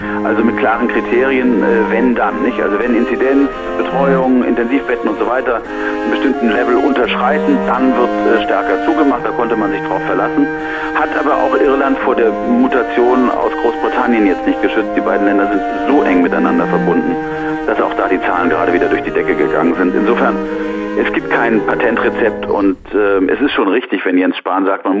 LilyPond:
<<
  \new Staff \with { instrumentName = "flute" } { \time 4/4 \tempo 4 = 85 c''2 ais'4 c''8 d''8 | dis''2 cis''2 | gis''4 f''4 dis''4 f''4~ | f''4 g''2.~ |
g''4 f''2 g''4~ | g''4 f''2 g''4~ | g''4 f''2 dis''4~ | dis''4 b'4 ais'8 gis'4. | }
  \new Staff \with { instrumentName = "horn" } { \time 4/4 gis'2 ais'4 gis'4 | g'4 f'2. | gis'2 ais'4 c''4 | ais'1 |
c''2 ais'2 | c''2 ais'2~ | ais'4. f'8 ais'8 gis'8 g'4 | ais'4. gis'8 g'4 dis'4 | }
  \new Staff \with { instrumentName = "cello" } { \time 4/4 dis'1~ | dis'8 cis'8 c'4 ais2 | dis'4 cis'4 ais4 dis'4 | d'4 dis'2.~ |
dis'2 d'4 dis'4~ | dis'2 d'4 dis'4~ | dis'2 d'4 ais4 | dis'2 cis'8 b4. | }
  \new Staff \with { instrumentName = "cello" } { \time 4/4 gis,4 gis4 g4 gis4 | c'8 ais8 a8 f8 ais2 | c'4 cis'4 g4 gis4 | ais4 dis2 dis'8 d'8 |
c'8 ais8 gis4 ais4 dis'8 d'8 | c'8 ais8 gis4 ais8 gis8 g8 f8 | dis4 ais4 ais,4 dis4 | g4 gis4 dis4 gis,4 | }
>>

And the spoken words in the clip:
Also mit klaren Kriterien, wenn dann, nicht? Also wenn Inzidenz, Betreuung, Intensivbetten und so weiter einen bestimmten Level unterschreiten, dann wird stärker zugemacht. Da konnte man sich drauf verlassen. Hat aber auch Irland vor der Mutation aus Großbritannien jetzt nicht geschützt die beiden Länder sind so eng miteinander verbunden, dass auch da die Zahlen gerade wieder durch die Decke gegangen sind. Insofern, es gibt kein Patentrezept und äh, es ist schon richtig, wenn Jens Spahn sagt, man